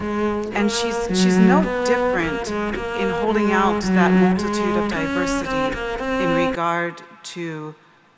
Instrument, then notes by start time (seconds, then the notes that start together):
cello
0.00 G#3
0.57 A#3
1.09 F#3
1.63 B3
2.21 A#3
2.46 G#3
2.75 A#3
3.28 G#3
3.83 F#3
4.36 G#3
4.95 C#4
5.45 C4
5.73 A#3
5.99 C4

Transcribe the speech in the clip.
And she's, she's no different in holding out that multitude of diversity in regard to